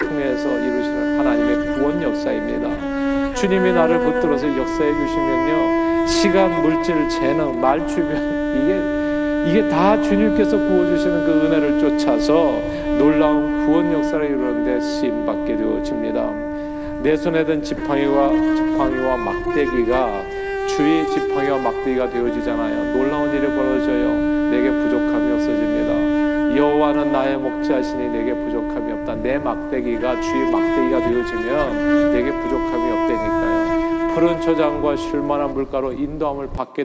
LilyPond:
\new Staff \with { instrumentName = "cello" } { \time 4/4 \tempo 4 = 54 d'2~ d'8 cis'8 b4 | e'2. d'4~ | d'1~ | d'1 |
dis'4 f'4 g'2 | d'1~ | d'2. e'4 | f'8 d'8 e'2. | }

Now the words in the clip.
통해서 이루시는 하나님의 구원 역사입니다. 주님이 나를 붙들어서 역사해 주시면요. 시간, 물질, 재능, 말 주변 이게 이게 다 주님께서 부어주시는 그 은혜를 쫓아서 놀라운 구원 역사를 이루는데 쓰임 받게 되어집니다. 내 손에 든 지팡이와 지팡이와 막대기가 주의 지팡이와 막대기가 되어지잖아요. 놀라운 일이 벌어져요. 내게 부족함이 없어집니다. 여호와는 나의 목자시니 내게 부족함이 없다. 내 막대기가 주의 막대기가 되어지면 내게 부족함이 없다니까요. 푸른 초장과 쉴만한 물가로 인도함을 받게